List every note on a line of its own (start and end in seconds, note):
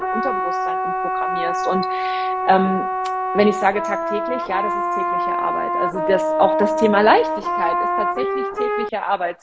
0.00 3.70 F#4
3.75 4.49 E4
4.49 5.93 F4
5.93 7.41 D#4
7.43 8.15 F4
8.15 8.52 G4
8.56 8.89 G#4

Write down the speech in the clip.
Unterbewusstsein umprogrammierst. Und ähm, wenn ich sage tagtäglich, ja, das ist tägliche Arbeit. Also das, auch das Thema Leichtigkeit ist tatsächlich tägliche Arbeit.